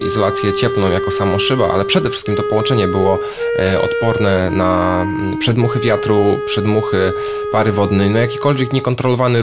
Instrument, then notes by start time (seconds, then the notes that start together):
clarinet
0.00 G4
2.22 G#4
3.36 A#4
4.43 D#4
5.57 G#4